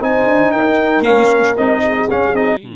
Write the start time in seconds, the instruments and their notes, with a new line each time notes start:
0.00 tuba C4, trombone D#4, horn C5, trumpet G#5
0.26 tuba D4
0.51 tuba D#4, horn A#4, trumpet G5
1.04 tuba A#3, trombone C#4, trumpet F5
1.57 tuba C4, trombone D#4, trumpet D#5
1.83 horn G#4
2.10 trombone C#4, tuba C#4, trumpet F5
2.32 tuba C4, trombone D#4, trumpet D#5